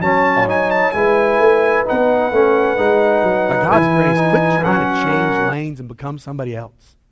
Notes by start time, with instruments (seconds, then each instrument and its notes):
0.00 tuba F#3, trombone C#4, horn C#5, trumpet A5
0.47 trombone D#4, trumpet G#5
0.70 trumpet A5
0.91 tuba G#3, trombone E4, horn B4, trumpet G#5
1.38 tuba A3
1.85 tuba B3, trombone D#4, trumpet F#5
2.31 tuba A3, trombone C#4
2.76 tuba G#3, trombone D#4
3.22 tuba F#3
3.71 tuba E3, trombone E4, trumpet G#5
4.16 trombone D#4
4.63 tuba F#3, trombone C#4, trumpet F#5
5.07 horn A#4